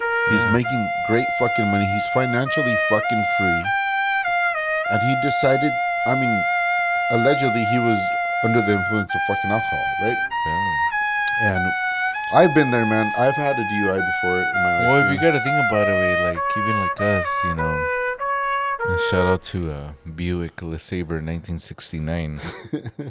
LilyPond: \new Staff \with { instrumentName = "trumpet" } { \time 4/4 \tempo 4 = 99 ais'4 f''2. | dis''4 f''4 g''4 f''8 dis''8 | f''1~ | f''2. g''4~ |
g''4 ais''4 gis''4 fis''4 | gis''2. fis''4 | f''4 fis''8 f''8 dis''4 cis''4 | dis''8 cis''8 b'4 cis''4 ais'4 | }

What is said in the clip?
He's Yeah. making great fucking money. He's financially fucking free. And he decided, I mean, allegedly he was under the influence of fucking alcohol, right? yeah. And I've been there, man. I've had a DUI before in my life. Well, if yeah. you got to think about it, way like even like us, you know. Shout out to uh, Buick LeSabre 1969.